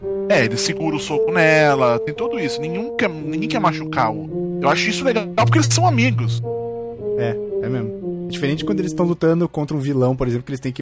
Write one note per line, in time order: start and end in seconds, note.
0.01 1.08 G3
1.09 2.15 A3
2.15 3.19 A#3
3.19 4.27 D#3
4.30 5.37 F3
5.39 6.43 A#2
6.43 6.96 A#3
6.99 7.49 G#3
7.49 8.01 G3
8.01 8.55 F3
8.58 9.11 D#3